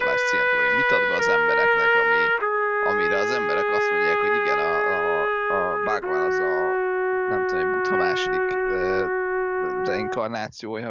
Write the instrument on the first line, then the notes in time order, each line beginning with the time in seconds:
trumpet
0.00 B4
1.18 A#4
2.41 G#4
6.03 F#4